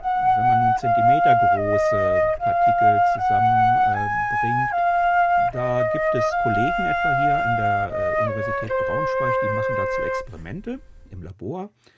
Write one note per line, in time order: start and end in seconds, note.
0.00 0.79 F#5
0.80 1.56 F5
1.56 2.35 D#5
2.38 3.17 F5
3.17 3.94 F#5
3.94 4.72 G#5
4.72 5.50 F5
5.53 6.31 D#5
6.31 7.88 F5
7.89 8.26 D#5
8.26 8.66 C#5
8.68 10.26 C5